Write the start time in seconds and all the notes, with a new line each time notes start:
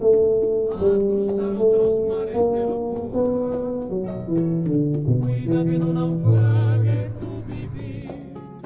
0.00 A3
0.79 G3
1.57 A3
2.33 A#3
3.13 B3
3.89 F#3
4.27 E3
4.66 D3
5.06 B2
5.45 E3
6.23 A2